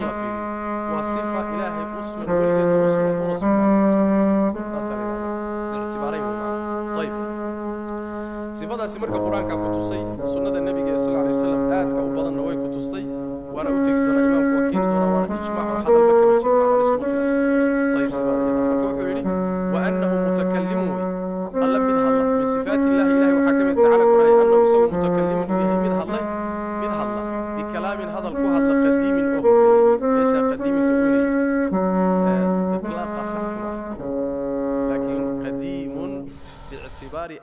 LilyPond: \new Staff \with { instrumentName = "bassoon" } { \time 4/4 \tempo 4 = 53 gis2 f4 g4 | gis1 | gis,4 cis2. | cis'4 fis8 gis8 ais8 b8 cis'4 |
cis4 fis2 c'4 | cis'4 ais4 f8 fis8 gis4~ | gis4 cis'4 ais8 c'8 cis'4 | fis4 gis4 cis2 | }